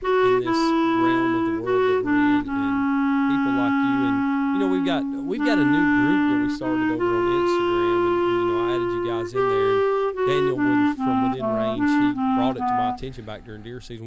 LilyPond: \new Staff \with { instrumentName = "clarinet" } { \time 4/4 \tempo 4 = 148 fis'4 e'2. | fis'4 d'4 cis'2~ | cis'1~ | cis'4~ cis'16 d'2~ d'8.~ |
d'16 dis'4 f'2~ f'8.~ | f'2. g'4~ | g'4 fis'4 d'4 c'4 | a4 d'4 c'4 b4 | }